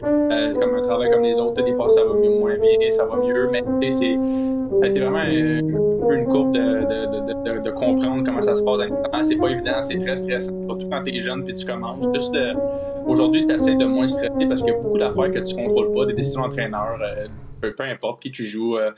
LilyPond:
\new Staff \with { instrumentName = "tuba" } { \time 4/4 \tempo 4 = 115 d'4 b4 ais4 b8 a8 | gis4 a4 b4 c'4~ | c'4 g4 dis4 gis8 ais8 | c'4 cis'2 c'4 |
gis4 cis'8 dis'8 f'8 cis'8 fis4~ | fis2. b4 | cis'4 dis'4 c'4 cis'8 c'8 | ais8 gis8 fis4 gis4 cis4 | }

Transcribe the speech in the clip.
euh, c'est comme un travail comme les autres. Des fois, ça va mieux- moins bien, ça va mieux, mais c'est ça a été vraiment un, une courbe de, de, de, de, comprendre comment ça se passe l'international. C'est pas évident, c'est très stressant, surtout quand tu es jeune puis tu commences. Juste Aujourd'hui, tu essaies de moins stresser parce qu'il y a beaucoup d'affaires que tu contrôles pas, des décisions d'entraîneur, euh, peu, importe qui tu joues,